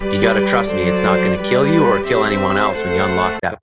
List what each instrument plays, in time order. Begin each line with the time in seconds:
0.00 cello G3, viola G4, violin B4 D5
0.66 cello F#3, viola A4, violin C5
1.36 cello G3, viola G4, violin B4
2.03 cello C4, violin C5 E5
2.73 cello A3, viola A4, violin F#5